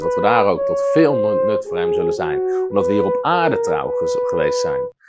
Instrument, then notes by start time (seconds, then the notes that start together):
horn
0.00 B4
0.54 C#5
1.08 C5
1.65 G#4
2.16 F#4
2.70 B4
3.29 A#4
3.81 B4